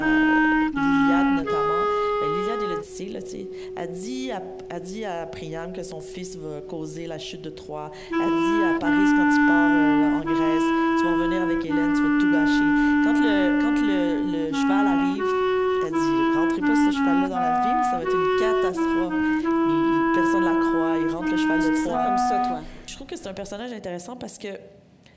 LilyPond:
\new Staff \with { instrumentName = "clarinet" } { \time 4/4 \tempo 4 = 85 dis'4 cis'4 gis'2 | fis'1~ | fis'2.~ fis'8 e'8~ | e'8 d'2 e'4.~ |
e'8 d'2.~ d'8~ | d'8 cis'4 fis'4 e'4 d'8 | cis'8 b4 fis'4 e'8 dis'8 e'8~ | e'2 dis'4 b4 | }